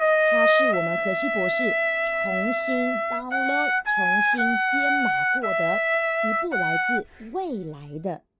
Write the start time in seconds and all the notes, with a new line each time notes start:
0.00 D#5
0.73 E5
3.30 F#5
3.84 G#5
4.37 F#5
5.42 E5
6.50 F#5